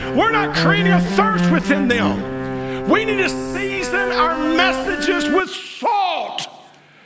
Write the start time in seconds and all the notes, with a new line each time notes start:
0.00 C3
0.27 D3
0.54 E3
0.77 F3
1.08 G3
1.31 F3
1.63 G3
1.88 G2
2.18 C3
3.78 B3
4.31 C4
4.87 D4